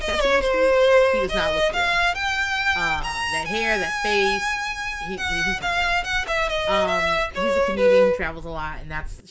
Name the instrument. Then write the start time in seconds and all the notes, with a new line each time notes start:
violin
0.00 D#5
0.20 C#5
0.41 C5
1.29 D#5
1.73 F5
2.14 G5
3.03 A#5
3.45 G#5
5.17 F#5
5.61 F5
6.03 F#5
6.27 E5
6.49 D#5
6.87 E5
7.34 C#5
7.76 B4